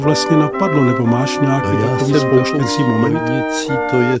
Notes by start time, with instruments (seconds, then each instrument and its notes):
0.00 tuba B3, trombone D4, horn G4, trumpet D5
0.52 trombone C4, tuba C4, trumpet E5
1.05 trombone D4, horn F#4, trumpet D5
1.58 tuba B3, horn G4
2.09 trombone C4, tuba C4, trumpet D#5
2.58 tuba D4, trombone F4, horn A#4, trumpet A#5
3.12 trombone D#4, tuba D#4, trumpet G5
3.67 tuba A#3, trombone D4, trumpet F5
3.93 horn G#4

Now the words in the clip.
vlastně napadlo, nebo máš nějaký no takový spouštěcí moment? to je